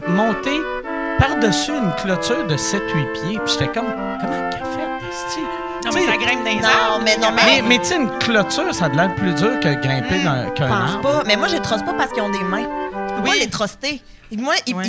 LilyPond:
<<
  \new Staff \with { instrumentName = "flute" } { \time 4/4 \tempo 4 = 144 d''2 e''4 fis''4 | e''4 d''4 c''2 | d''4 e''4 f''4 g''4 | a''2 ais''4 a''4 |
g''2 a''4 g''4~ | g''4 a''4 fis''2~ | fis''4 g''4 a''4 g''4~ | g''4 ais''4 a''4 g''4 | }
  \new Staff \with { instrumentName = "oboe" } { \time 4/4 a'4 b'4 a'2 | b'4 gis'4 a'2 | f'8 g'8 c''8 ais'8 a'4 c''4~ | c''2 d''4 a'4 |
d''4 c''2~ c''8 d''8 | c''8 ais'8 a'2.~ | a'4 b'4 c''4 b'4~ | b'8 c''8 d''4. c''8 b'4 | }
  \new Staff \with { instrumentName = "clarinet" } { \time 4/4 fis'2 e'4 d'4 | b4 e'2. | d'4 c'2 e'4 | f'1~ |
f'4 e'4 f'2 | e'2 d'2~ | d'4. g'4 fis'8 g'4 | d'4 g'4. fis'8 g'4 | }
  \new Staff \with { instrumentName = "bassoon" } { \time 4/4 d'8 cis'8 b4 cis'4 d'4 | gis4 e4 a2 | ais4 a8 g8 f4 c'4 | f'4 e'4 d'4 c'4 |
ais4. a8 g8 f8 c'4~ | c'4 cis'4 d'2~ | d'4 b8 e'8 c'8 d'8 g4~ | g8 a8 b8 g8 d'4 g4 | }
>>